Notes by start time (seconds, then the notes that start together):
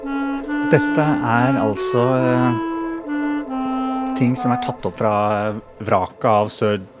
0.00 C#4
0.44 D4
1.31 C#4
1.73 F#4
2.15 E4
3.04 D4
3.45 C4
4.32 B3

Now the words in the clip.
Dette er altså eh, ting som er tatt opp fra vraket av sir